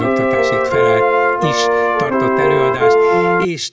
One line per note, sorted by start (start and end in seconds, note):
0.00 0.35 C4
0.00 0.70 G4
0.00 1.40 C5
0.00 0.69 E5
0.35 0.70 A#3
0.70 1.38 A3
0.70 2.08 F4
0.70 1.39 F5
1.38 2.07 A#3
1.38 1.93 A#4
1.38 2.10 D5
1.93 2.10 A4
2.08 2.40 C4
2.08 2.79 E4
2.08 2.77 G4
2.08 2.79 C5
2.40 2.74 A#3
2.77 3.11 A3
2.77 3.45 F4
2.77 3.45 A4
2.77 3.45 F5
3.11 3.45 F3